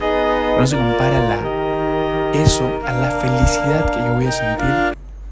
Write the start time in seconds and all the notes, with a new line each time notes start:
0.00 B3 D#4 G#4 D#5
0.70 A#3 F4 A#4 D5
1.40 D#3 G4 D#5
2.80 A#3 D4 F5
4.23 D#4 G5
4.57 D4 F4 F5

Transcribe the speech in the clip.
Pero no se compara la, eso a la felicidad que yo voy a sentir